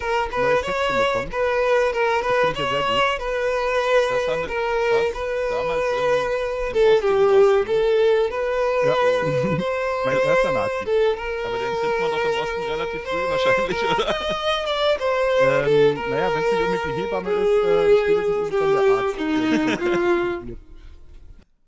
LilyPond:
\new Staff \with { instrumentName = "violin" } { \time 4/4 \tempo 4 = 94 ais'8 b'8 cis''4 b'4 ais'8 b'8 | cis''4 b'2 ais'4 | b'2~ b'8 a'8 g'4 | a'4 b'2 c''4~ |
c''4 a'8 ais'2~ ais'8~ | ais'8 c''4 ais'8 dis''4 d''8 c''8~ | c''8 a'8 ais'2 gis'4~ | gis'4 g'4 dis'4 f'4 | }